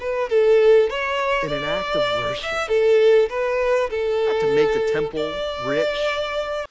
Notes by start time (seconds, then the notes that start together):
0.00 B4
0.29 A4
0.90 C#5
1.47 D5
2.42 E5
2.68 A4
3.29 B4
3.90 A4
5.16 D5